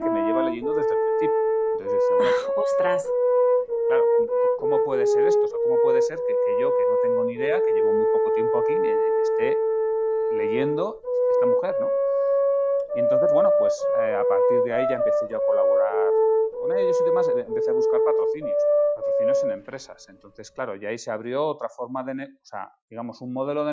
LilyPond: \new Staff \with { instrumentName = "horn" } { \time 4/4 \tempo 4 = 98 e'4 a'2 b'4 | cis''4 b'4 ais'4 b'8 a'8 | gis'4 ais'4 b'2 | a'1~ |
a'2 b'4 cis''4~ | cis''4 d''4. cis''8 b'4 | e''8 d''8 cis''4 a'4 b'4~ | b'8 a'4. d''4 cis''4 | }